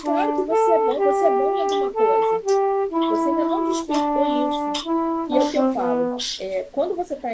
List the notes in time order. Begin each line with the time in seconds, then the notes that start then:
0.00 D4
0.48 A4
0.95 G4
1.93 A4
2.41 G4
2.88 E4
3.85 D4
4.82 E4
5.27 D4
5.53 C4
5.76 B3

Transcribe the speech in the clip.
Claro que você é bom, você é bom em alguma coisa. Você ainda não despertou isso. E é o que eu falo. é, quando você está